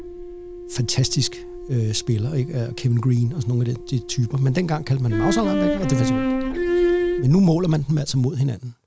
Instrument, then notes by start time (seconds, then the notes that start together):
viola
0.00 F4
5.10 E4
5.43 D4
5.81 C4
6.54 F4